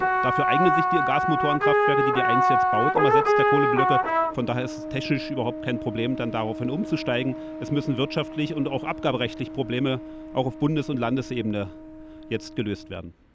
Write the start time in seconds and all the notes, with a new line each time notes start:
0.00 F#4
1.60 G#4
2.15 F#4
2.98 G#4
3.08 A4
3.25 G#4
3.77 F#4
4.05 E4
4.30 D#4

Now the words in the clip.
Dafür eignen sich die Gasmotorenkraftwerke, die die 1 jetzt baut, im Ersatz der Kohleblöcke. Von daher ist es technisch überhaupt kein Problem, dann daraufhin umzusteigen. Es müssen wirtschaftlich und auch abgaberechtlich Probleme auch auf Bundes- und Landesebene jetzt gelöst werden.